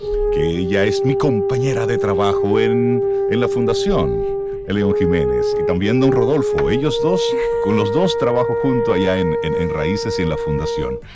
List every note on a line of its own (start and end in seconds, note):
0.00 0.53 G#4
0.54 4.73 G4
4.73 5.78 G#4
5.80 6.31 G4
6.31 6.82 G#4
6.82 11.03 A#4